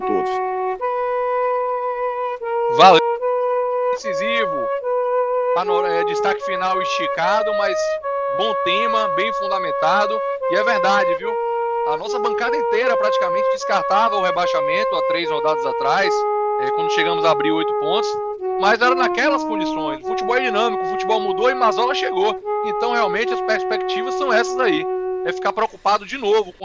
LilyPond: \new Staff \with { instrumentName = "saxophone" } { \time 4/4 \tempo 4 = 75 fis'4 b'2 ais'4 | b'4 cis''4 b'4 gis'4 | cis''4 dis''4 cis''2~ | cis''4 c''4 ais'4 gis'8 ais'8 |
c''4 cis''4 c''4 ais'4 | gis'2. fis'8 f'8 | dis'4 fis'2. | gis'4 fis'2. | }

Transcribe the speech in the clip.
todos. Valeu. Decisivo. É, destaque final esticado, mas bom tema, bem fundamentado. E é verdade, viu? A nossa bancada inteira praticamente descartava o rebaixamento há três rodadas atrás, é, quando chegamos a abrir oito pontos, mas era naquelas condições. O futebol é dinâmico, o futebol mudou e Mazola chegou. Então, realmente, as perspectivas são essas aí. É ficar preocupado de novo com